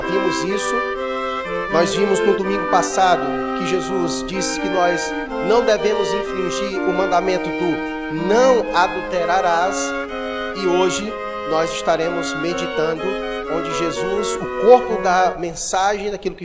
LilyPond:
<<
  \new Staff \with { instrumentName = "oboe" } { \time 4/4 \tempo 4 = 125 c''4 d''4 e''4 d''4 | c''4 d''4 dis''2~ | dis''4 g''2 f''8. dis''16 | g''16 ais''8. dis''4 f''4 g''4~ |
g''4 ais''4 gis''4 dis''4 | f''4 fis''4 f''4 dis''4~ | dis''4 f''4 fis''4 gis''8 fis''8 | e''4 fis''8 e''8 dis''4 cis''4 | }
  \new Staff \with { instrumentName = "violin" } { \time 4/4 g'2 c''4. b'8 | a'4 g'2.~ | g'4 ais'2 c''4 | d''4 c''4 ais'2~ |
ais'2 c''2 | cis''4 dis''4 cis''4 c''4~ | c''4 cis''2 dis''4 | cis''2 b'4. ais'8 | }
  \new Staff \with { instrumentName = "clarinet" } { \time 4/4 e'4 g'2 a'8 g'8~ | g'8 f'8 dis'8 d'8 c'2~ | c'4 dis'8. f'16 dis'8 d'8 c'4 | g'2 f'4 dis'4~ |
dis'2. gis'4~ | gis'1~ | gis'2 ais'4 gis'4~ | gis'4 fis'2. | }
  \new Staff \with { instrumentName = "bassoon" } { \time 4/4 c'4 b4 c'4 f8 g8 | a4 b4 c'2 | c4 c'8 d'8 dis'4 a4 | ais4 c'4 d'4 dis'4~ |
dis'4 g4 gis2 | cis'4 c'4 cis'4 gis4~ | gis4 cis'4 c'8 ais8 c'4 | cis'8 b8 ais4 b4 fis4 | }
>>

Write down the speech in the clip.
vimos isso. Nós vimos no domingo passado que Jesus disse que nós não devemos infringir o mandamento do não adulterarás. E hoje nós estaremos meditando onde Jesus, o corpo da mensagem, daquilo que